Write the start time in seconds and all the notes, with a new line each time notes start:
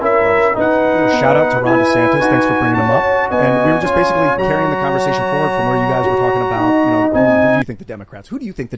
0.00 C#4 E4 A#4 E5
0.54 D#4 B4 F#5
1.11 B3
1.64 E4 G#5
2.19 D#4 F#4
2.74 C#4 C#5 A5
3.29 B3 D#5 G#5
3.81 C#4 F4 C#5
4.37 F#3 F#4 A#5
6.04 F#4
6.56 D#4 D#5
7.12 C4 D#4 G#5